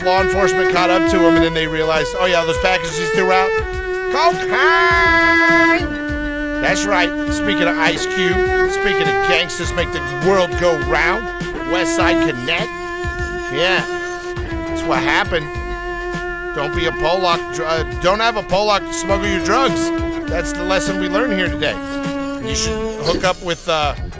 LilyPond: \new Staff \with { instrumentName = "cello" } { \time 4/4 \tempo 4 = 83 fis'4 e'4 b'2 | a'4 fis'2 e'4 | d'2. fis'4 | g'4 f'2. |
e'4 f'2. | e'4 f'2.~ | f'2 e'2 | d'2 cis'4 a4 | }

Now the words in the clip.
law enforcement caught up to him, and then they realized, oh yeah, those packages he threw out, cocaine. That's right. Speaking of Ice Cube, speaking of gangsters make the world go round, West Side Connect. Yeah, that's what happened. Don't be a Pollock. Uh, don't have a Pollock to smuggle your drugs. That's the lesson we learned here today. You should hook up with uh,